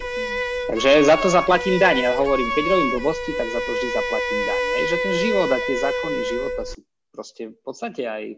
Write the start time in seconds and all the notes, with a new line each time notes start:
0.00 B4
0.75 C#5
1.49 B4
2.25 C#5
2.98 B4